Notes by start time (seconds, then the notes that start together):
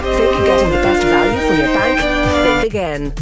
0.00 C4 G4 C5 D#5
0.67 D4 F4 F5
0.97 A#4
1.33 D#4 G5
1.65 C5
1.99 B3 D4 D5
2.33 F5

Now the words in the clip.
Think you're getting the best value from your bank? Think again.